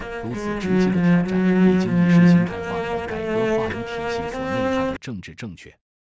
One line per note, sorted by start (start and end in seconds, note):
0.00 0.30 A#3
0.33 0.62 G#3
0.62 0.93 F#3
0.93 1.24 F3
1.24 1.86 F#3
1.86 2.47 F3
2.47 3.08 A#3
3.08 3.70 A3
3.72 4.32 A#3
4.32 4.94 C4